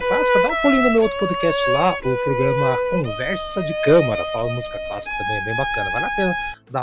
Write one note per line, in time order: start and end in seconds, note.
0.00 0.49 B4
0.49 0.99 E5
1.00 2.01 C#5
2.02 3.03 B4
3.04 5.05 D#5
5.05 6.54 G#5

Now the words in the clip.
clássica, dá um pulinho no meu outro podcast lá, o programa Conversa de Câmara, fala de música clássica também, é bem bacana. Vale a pena dar